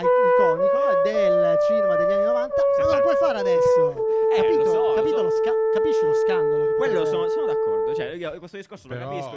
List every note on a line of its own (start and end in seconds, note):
0.01 0.56 B4
0.56 1.12 C#5
1.13 2.50 D5
2.50 3.34 C#5
3.36 3.92 B4
3.95 8.15 A4